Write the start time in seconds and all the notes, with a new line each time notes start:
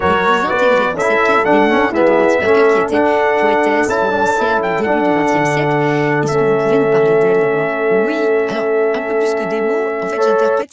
0.00 F#3 F#4 A#4 C#5
0.48 B3 B4 D5
0.93 C#4 A4 E5
1.01 E4
1.45 D4 F#5
1.69 C#4
1.90 B3 E4 G#4 E5
2.41 A3 C#4 A4
2.89 D4 F#5
3.87 C#4 E4 A5
4.10 D4
4.37 E4
4.62 G5
4.83 D4 F#5
5.32 D3
6.26 A3 C#4 E5
10.15 A4 C#5